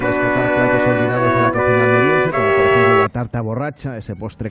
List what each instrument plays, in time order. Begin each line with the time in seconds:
0.00 cello B3, horn D4, trumpet F#4 B4
1.14 horn E4, trumpet C#5
1.53 horn F#4, trumpet B4 D5
2.30 cello A#3, horn G4, trumpet C#5 E5